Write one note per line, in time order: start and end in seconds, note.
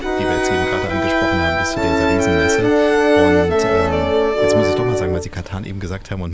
0.00 0.88 D#4
0.00 0.87 F#4
0.00 1.76 B4
0.00 0.88 F#5
0.88 1.75 E4
0.88 2.61 E4
0.88 1.76 G5
1.75 2.60 C#4
1.75 5.24 A4
1.75 2.18 A5
2.18 2.62 G5
2.60 3.47 D4
2.60 3.48 D4
2.60 3.50 F#5
3.48 4.35 A3
3.48 4.34 C#4
3.48 3.90 E5
3.90 5.20 D5
4.34 5.23 D3
4.34 5.21 F#4